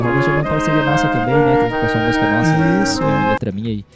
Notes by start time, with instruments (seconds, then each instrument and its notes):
0.00 bassoon C#3, clarinet F4, oboe G#4, flute C#5
0.41 bassoon G#3, clarinet D#4, oboe C5, flute D#5
0.85 flute F5
1.27 bassoon A#3, clarinet D4, oboe A#4
1.68 bassoon D#3, clarinet D#4, flute G5
2.13 bassoon D#4
2.56 bassoon C#4
2.94 bassoon C4, oboe C5, flute G#5